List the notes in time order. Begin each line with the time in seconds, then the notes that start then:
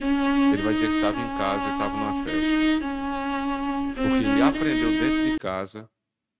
0.01 C#4
0.57 D#4
1.13 C#4
2.27 D#4
2.80 C#4
3.96 C4
4.23 C#4
4.54 D#4